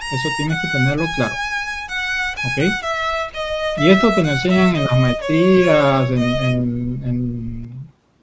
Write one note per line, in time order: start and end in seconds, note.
0.00 0.47 A#5
0.49 0.96 F#5
0.97 1.88 G#5
1.88 2.35 F#5
2.36 2.59 G#5
2.59 2.82 F#5
2.82 3.29 E5
3.33 3.77 D#5
3.77 4.23 E5
4.23 4.47 F#5
4.49 4.73 E5
4.74 5.21 D#5
5.21 6.15 C#5
6.16 6.63 D#5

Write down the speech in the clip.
Eso tienes que tenerlo claro. ¿Ok? Y esto te lo enseñan en las maestrías, en,